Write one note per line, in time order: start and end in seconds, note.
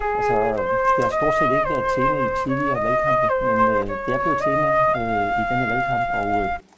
0.00 0.54 G#4
0.56 1.10 C5
1.10 1.64 D#5
1.64 2.46 C5
2.48 2.74 C#5
2.74 3.28 D#5
3.28 3.83 C5
3.88 4.41 C#5
4.41 4.94 D#5
4.94 6.59 F5